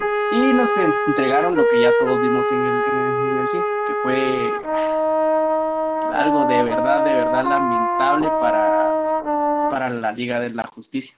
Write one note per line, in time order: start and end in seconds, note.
0.00 1.53 G#4
1.55 2.05 A#4
2.05 4.62 G#4
4.62 6.15 D#4
6.15 6.66 D4
6.69 7.43 D#4
7.43 8.20 F4
8.23 9.23 D#4
9.23 9.74 D4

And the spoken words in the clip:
Y nos entregaron lo que ya todos vimos en el, en, el cine, que fue algo de verdad, de verdad lamentable para, para la Liga de la Justicia.